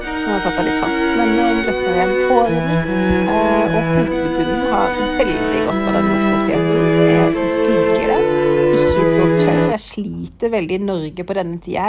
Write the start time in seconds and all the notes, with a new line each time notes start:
0.00 D#4 A#4 F#5
0.84 C#4 E4
1.62 B3 F#4 B4
2.44 E3 E4 G#5
2.87 F#3
3.26 G#3
3.66 E3
4.07 B3 F#5
4.91 D#4
5.29 A3
5.68 G3 E4 E5
6.51 E3 G#4 D5
7.32 A3 A4 C5
8.14 D3 F4 B4
8.93 E3 E4 G#4
9.36 D4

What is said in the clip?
Nå satt jeg litt fast, men nå løsner det igjen. Håret mitt uh, og hodebunnen har veldig godt av den luftfuktigheten. Jeg digger det. Ikke så tørr. Jeg sliter veldig i Norge på denne tida.